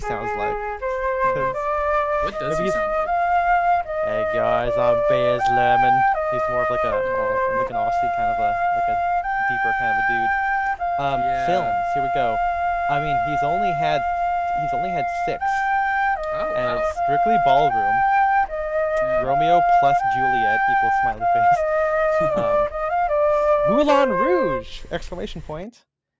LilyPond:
\new Staff \with { instrumentName = "flute" } { \time 4/4 \tempo 4 = 78 gis'4 c''4 d''4 dis''4 | f''4 dis''4 d''4 g''4 | dis''4 c''4 f''2 | g''2 f''2~ |
f''1 | g''4 dis''4 f''4 g''4 | dis''4 f''4 g''4. f''8 | dis''4 d''8 dis''16 f''16 d''4 c''4 | }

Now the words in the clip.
sounds like. Uh-huh. Because What does he sound like? hey guys, I'm Baz Lemon. He's more of like a Uh-huh. Like an Aussie kind of a like a deeper kind of a dude. Um, Yeah. films. Here we go. I mean, he's only had he's only had six, Oh and wow! it's strictly ballroom. Yeah. Romeo plus Juliet equals smiley face. um, Moulin Rouge! Exclamation point.